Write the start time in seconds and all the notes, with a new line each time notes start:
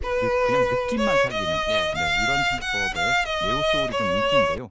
0.02 B4
0.97 C#5
1.30 D#5
1.94 F5
2.61 F#5
2.95 F5
3.25 D#5
3.91 C#5